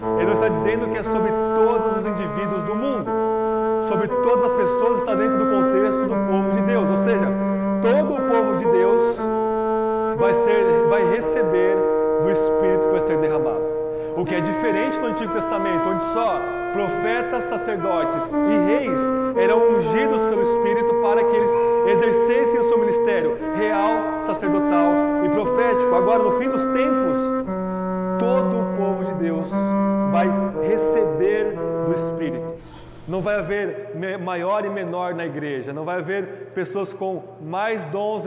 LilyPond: \new Staff \with { instrumentName = "bassoon" } { \time 4/4 \tempo 4 = 59 a,4 a4 gis4 a4 | b4 c'4 g2 | c'8 ais8 a4 ais4 dis4~ | dis2 dis'4 e'4 |
f'4. e'8 d'8 c'8 ais8 a8 | ais2. dis'4 | d'4 b4 c'4 fis4~ | fis4 g4 dis4 e4 | }